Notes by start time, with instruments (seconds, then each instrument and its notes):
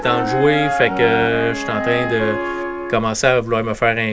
0.00 bassoon C4, clarinet D#4, oboe A4, flute F#5
0.26 oboe G#4
0.45 bassoon C#4, clarinet C#4, flute F5
0.86 bassoon F#3, oboe A#4, flute F#5
1.29 bassoon G#3, oboe G#4, flute D#5
1.51 flute C#5
1.70 clarinet C4, flute D#5
2.14 bassoon C#3, clarinet F4, flute C#5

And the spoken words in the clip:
temps de jouer. Fait que je suis en train de commencer à vouloir me faire